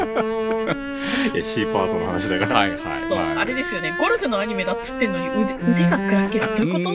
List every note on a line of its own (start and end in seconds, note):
0.00 0.68 A3
0.68 1.38 C#4
1.40 2.09 A3
2.09 2.77 D4
2.77 3.47 E4
3.49 4.19 F4
4.19 4.87 A#3
4.87 5.57 C4
5.60 5.94 F3
5.94 6.29 G3
6.29 6.63 A3